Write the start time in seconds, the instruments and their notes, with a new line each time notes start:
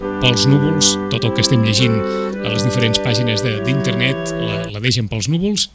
0.00 cello G2, horn B3, clarinet D4 G4
1.18 cello G3, horn C4, clarinet E4
1.75 clarinet F#4 A4
2.31 clarinet G4 B4
2.37 horn D4
3.51 cello F#3, horn E4, clarinet C#5
4.12 cello E3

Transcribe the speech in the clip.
pels núvols, tot el que estem llegint a les diferents pàgines d'internet la, la deixen pels núvols.